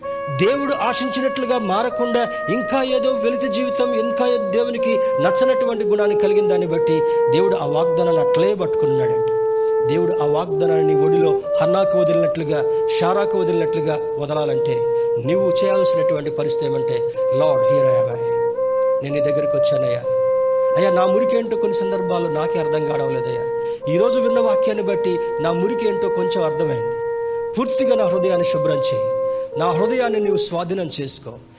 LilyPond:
\new Staff \with { instrumentName = "horn" } { \time 4/4 \tempo 4 = 63 cis''2 dis''4 cis''4~ | cis''4 c''4 gis'4 ais'4 | b'4 a'2 g'4 | d''4 a'2 ais'4 |
c''4 ais'4 c''4 ais'8 c''8 | d''4 c''4. ais'4.~ | ais'4 c''4 ais'2~ | ais'4 c''2 ais'8 gis'8 | }